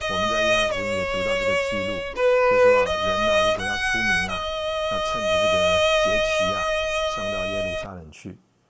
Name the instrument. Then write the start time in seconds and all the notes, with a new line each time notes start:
violin
0.00 D#5
0.71 C#5
2.16 B4
2.86 D#5
3.59 F#5
4.28 D#5